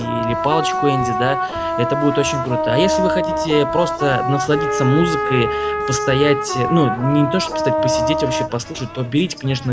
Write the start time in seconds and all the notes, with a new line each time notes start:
0.00 E4
0.50 F#4
1.50 E4
2.49 D#4
3.50 E4
3.99 F#4
4.50 G#4
6.48 F#4
7.00 E4
7.51 D#4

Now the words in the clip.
или палочку Энди, да, это будет очень круто. А если вы хотите просто насладиться музыкой, постоять, э, ну, не то, что постоять, посидеть, вообще послушать, то берите, конечно,